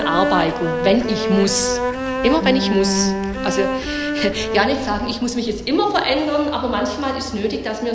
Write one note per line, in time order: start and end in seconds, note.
0.00 0.48 D4
0.50 0.97 B3
1.03 1.47 A3
1.47 1.94 B3
1.94 2.40 C4
2.40 3.34 G3
3.34 3.81 C4
3.84 4.31 D4
4.33 4.81 A3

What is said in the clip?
arbeiten, wenn ich muss. Immer wenn ich muss. Also ja nicht sagen, ich muss mich jetzt immer verändern, aber manchmal ist nötig, dass wir